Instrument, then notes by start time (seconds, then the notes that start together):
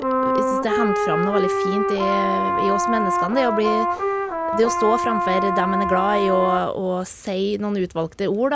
trombone
0.00 C4
0.67 G#4
1.31 G4
1.99 F4
3.31 E4
3.63 F4
3.99 G4
4.30 E4
4.65 F4